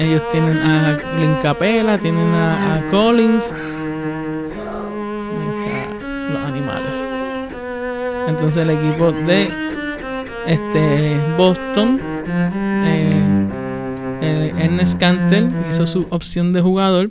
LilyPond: \new Staff \with { instrumentName = "cello" } { \time 4/4 \tempo 4 = 120 ais4 dis'8 d'8 c'4 ais4 | gis4 g8 dis8 ais4 dis4~ | dis4 gis2. | cis'4 c'2 b4~ |
b4 ais4 dis4 dis'8 d'8 | c'8 ais8 gis4 ais4 c'4 | dis8 f8 g4 g,4 c4~ | c4 f,4 f4 e4 | }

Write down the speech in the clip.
ellos tienen a Clint Capela. Tienen a, a Collins. Ahí está. Los animales. Entonces el equipo de este, Boston, eh, Ernest Cantel hizo su opción de jugador